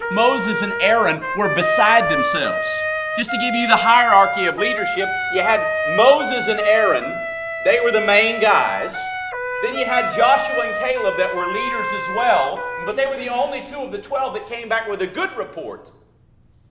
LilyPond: \new Staff \with { instrumentName = "trumpet" } { \time 4/4 \tempo 4 = 148 ais'2. c''8 d''8 | dis''4 d''4 dis''2 | f''2.~ f''16 dis''8 f''16~ | f''16 fis''4 f''8 dis''4. fis''8.~ |
fis''16 dis''4 e''2~ e''8.~ | e''2 fis''4 b'4 | e''4 dis''2 b'4 | c''2. b'4 | }